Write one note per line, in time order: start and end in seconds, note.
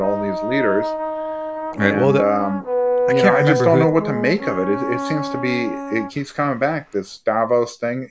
0.00 1.75 D#4
1.75 2.63 C#4
2.63 3.95 B3
3.97 4.38 G#3
4.38 6.14 C#4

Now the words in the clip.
All these leaders, Right, And, well, the- um, I you can't know, I just don't who- know what to make of it. it. It seems to be, it keeps coming back. This Davos thing.